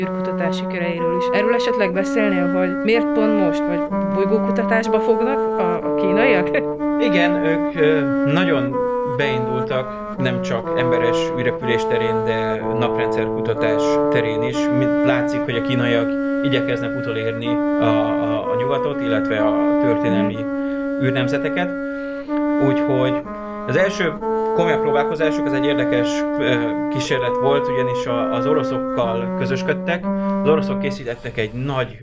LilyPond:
\new Staff \with { instrumentName = "bassoon" } { \time 4/4 \tempo 4 = 62 fis4 b4 cis'4 d'4 | g4 a4 d4 d'4 | cis'4 b8 a8 gis8 fis8 e4 | a4 a,4 d4 d'4 |
cis'2 d'4 b8 cis'8 | d'4 cis'2 d'4 | gis4 a4 d'2 | b4 c'4 fis4 g4 | }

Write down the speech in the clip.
űrkutatás sikereiről is. Erről esetleg beszélnél, hogy miért pont most, vagy bolygókutatásba fognak a, a kínaiak? Igen, ők nagyon beindultak, nem csak emberes űrrepülés terén, de naprendszerkutatás terén is. Látszik, hogy a kínaiak igyekeznek utolérni a, a, a nyugatot, illetve a történelmi mm. űrnemzeteket. Úgyhogy az első komolyabb próbálkozások, ez egy érdekes kísérlet volt, ugyanis az oroszokkal közösködtek. Az oroszok készítettek egy nagy